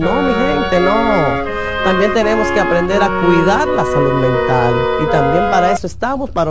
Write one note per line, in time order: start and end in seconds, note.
0.00 0.73 F#3
0.00 0.72 A#4
0.00 1.43 C#5
0.00 0.73 F#5
0.72 1.46 C#4
0.72 1.79 G#4
0.72 1.45 F5
1.45 2.19 G#3
1.45 2.17 C5
1.45 2.17 D#5
1.79 2.15 F#4
2.18 2.89 C#3
2.18 2.90 F4
2.18 2.88 G#4
2.18 3.62 C#5
2.88 3.61 F#3
2.88 5.04 F#4
2.88 3.61 A#4
3.61 4.31 B3
3.61 5.77 B4
3.61 5.07 D#5
4.31 5.39 A#3
5.04 5.76 G#4
5.04 5.77 F5
5.45 5.77 G#3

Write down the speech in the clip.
No, mi gente, no. También tenemos que aprender a cuidar la salud mental, y también para eso estamos, para